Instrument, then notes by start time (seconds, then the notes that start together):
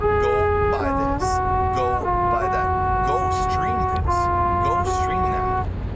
trombone
0.00 G#4
0.80 C#4
1.20 F#4
2.03 F4
2.40 F#4
4.07 F4
4.85 F#4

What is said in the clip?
go buy this, go buy that, go stream this, go stream that.